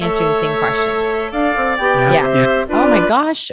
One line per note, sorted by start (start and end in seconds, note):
0.00 1.32 A3
0.00 1.79 A4
0.00 1.31 C#5
0.00 1.31 E5
1.31 1.54 D4
1.31 2.20 D5
1.31 1.76 F5
1.55 1.78 C4
1.76 2.20 B3
1.76 2.67 G4
1.76 2.21 G5
2.20 2.65 C4
2.20 2.65 C5
2.20 2.67 E5
2.67 3.09 D4
2.67 3.09 F4
2.67 3.09 B4
2.67 3.09 D5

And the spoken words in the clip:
answering the same questions. Yeah. Yeah. yeah. Oh my gosh.